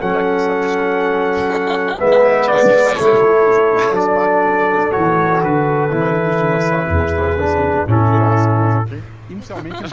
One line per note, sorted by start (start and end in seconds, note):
0.00 1.98 F#3
0.00 1.97 C#4
0.00 1.97 A4
0.00 1.97 F#5
1.98 2.97 G#3
1.98 2.97 B3
1.98 2.96 B4
1.98 2.47 E5
2.47 2.95 D5
2.95 3.91 A3
2.95 3.93 E4
2.95 6.89 A4
2.95 3.94 C#5
3.91 4.89 F#3
3.91 4.91 D4
3.91 4.91 D5
4.91 5.42 E3
4.91 5.89 F#4
4.91 5.41 C#5
5.42 5.89 D3
5.42 7.89 B4
5.89 6.88 E3
5.89 7.38 E4
6.88 7.86 E2
6.88 7.87 G#4
7.39 7.87 D4
7.86 8.85 A2
7.86 8.85 C#4
7.86 8.85 E4
7.86 8.89 A4